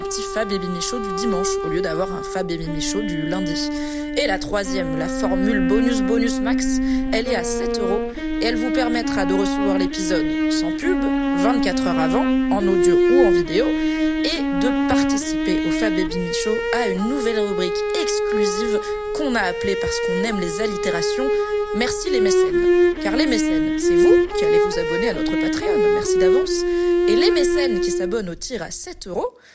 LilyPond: \new Staff \with { instrumentName = "viola" } { \time 4/4 \tempo 4 = 68 g'2. d'4~ | d'4~ d'16 c'2~ c'8.~ | c'16 ais4 dis'4 cis'4 dis'8.~ | dis'16 cis'4 c'4 f'4 dis'8.~ |
dis'16 cis'4 dis'4 ais'4 gis'8.~ | gis'2 ais'4 gis'4~ | gis'4 fis'8 f'8 dis'4 f'8 gis'8 | ais'8 dis'8 gis'8 fis'8 f'2 | }